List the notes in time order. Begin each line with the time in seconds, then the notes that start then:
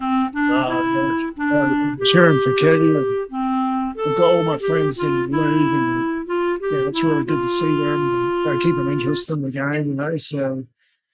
0.00 C4
0.32 D4
0.66 E4
1.36 D4
1.98 G4
3.29 C4
3.95 A4
4.60 G4
4.96 F4
5.29 E4
6.25 F4
6.59 G4
6.91 E4
7.25 F4